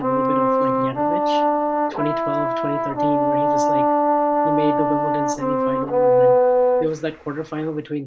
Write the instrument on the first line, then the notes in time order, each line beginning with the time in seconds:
trombone
0.00 C4
0.94 D4
1.97 E4
2.94 D4
5.37 C4
5.89 B3